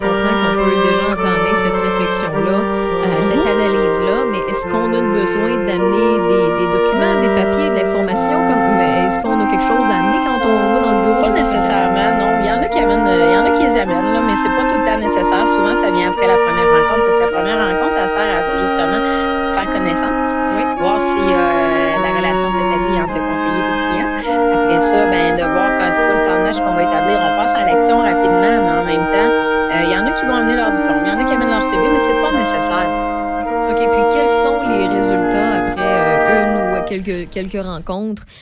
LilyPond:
<<
  \new Staff \with { instrumentName = "flute" } { \time 4/4 \tempo 4 = 52 d''2. c''4~ | c''4 d''4 e''4 f''4 | g''4 f''2. | a''4 ais''2 g''4~ |
g''4 gis''2 ais''4 | gis''4 f''4 dis''4 f''4~ | f''4 g''2. | f''2. dis''4 | }
  \new Staff \with { instrumentName = "oboe" } { \time 4/4 ais'8 c''8 d''8 c''8 ais'2 | a'4 ais'2 a'4 | c''2 a'4 ais'4 | c''4 ais'4 d''4 dis''4~ |
dis''2 cis''2 | c''4 ais'8 gis'8 g'4 c''4 | ais'2. c''4~ | c''4 ais'4. gis'8 g'4 | }
  \new Staff \with { instrumentName = "clarinet" } { \time 4/4 g'4 a'4 g'2 | f'2 g'4 c'4 | dis'4 c'2 d'4 | dis'4 f'4 ais'2~ |
ais'4 dis'4 f'4 fis'8 f'8 | dis'4 d'4 dis'2 | d'4 dis'2.~ | dis'2 d'4 ais4 | }
  \new Staff \with { instrumentName = "bassoon" } { \time 4/4 g4 fis4 g8 f8 dis4 | f4 ais4 g4 f4 | c'4 a4 f4 ais4 | c'4 d'4 ais4 dis'4 |
cis'4 c'4 cis'4 fis4 | gis4 ais4 c'8 ais8 gis4 | ais4 dis4 dis'8 d'8 c'8 ais8 | gis4 ais4 ais,4 dis4 | }
>>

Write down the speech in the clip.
comprends qu'on peut déjà entamer cette réflexion-là, euh, cette Mhm. analyse-là, mais est-ce qu'on a besoin d'amener des, des documents, des papiers, de l'information? Est-ce qu'on a quelque chose à amener quand on va dans le bureau Pas nécessairement, non. Il y en a qui amènent, euh, il y en a qui les amènent, là, mais c'est pas tout le temps nécessaire. Souvent, ça vient après la première rencontre parce que la première rencontre, elle sert à justement faire connaissance, voir si euh, la relation s'établit entre le conseiller et le client. Après ça, ben de voir c'est quoi le plan de match qu'on va établir. On passe à l'action rapidement, mais en même temps, euh, il y en a qui vont amener leur diplôme, il y en a qui amènent leur CV, mais c'est pas nécessaire. OK, puis quels sont les résultats après euh, une ou quelques, quelques rencontres?